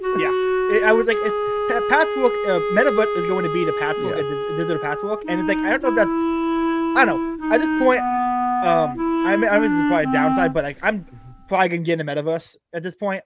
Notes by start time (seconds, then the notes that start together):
0.00 F#4
1.07 G#4
5.24 D#4
5.81 E4
7.38 D#4
7.91 B3
8.94 E4
9.50 D4
10.00 C4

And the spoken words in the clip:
yeah, it, I was like, it's Patchwork. Uh, metaverse is going to be the Patchwork, yeah. digital Patchwork, and it's like I don't know if that's, I don't know. At this point, um, I mean, I mean, this is probably a downside, but like I'm mm-hmm. probably gonna get in the metaverse at this point.